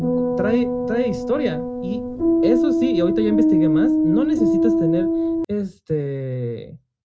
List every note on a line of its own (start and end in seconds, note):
0.00 2.18 B3
2.19 3.26 E4
3.26 4.35 D#4
4.36 5.44 E4